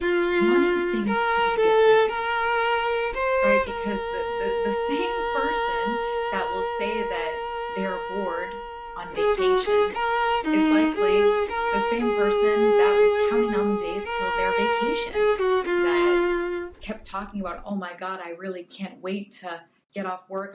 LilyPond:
\new Staff \with { instrumentName = "violin" } { \time 4/4 \tempo 4 = 115 f'2 ais'4 a'4 | ais'2 c''4 ais'4~ | ais'1~ | ais'1~ |
ais'4. gis'8 fis'8 gis'8 ais'4 | dis'4 gis'4 ais'4 gis'4~ | gis'2. ais'4~ | ais'4 gis'8 fis'8 f'2 | }